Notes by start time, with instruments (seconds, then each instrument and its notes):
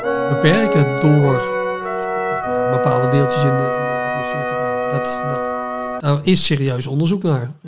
0.00 tuba A#3, trombone C#4, horn C#5, trumpet F#5
0.62 tuba G#3
1.18 tuba F#3, trombone F#4, horn B4
1.81 horn A#4, trumpet E5
2.42 tuba B3, horn B4, trumpet D#5